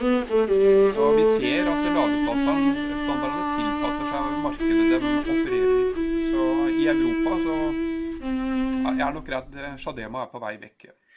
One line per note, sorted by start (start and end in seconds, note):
0.00 0.23 B3
0.29 0.47 A3
0.47 0.93 G3
0.94 1.40 A3
1.41 2.31 D4
2.31 2.74 C#4
2.74 4.56 D4
4.60 5.00 E4
5.00 5.23 D4
5.25 5.47 E4
5.47 5.93 F#4
5.95 8.20 E4
8.20 9.11 C4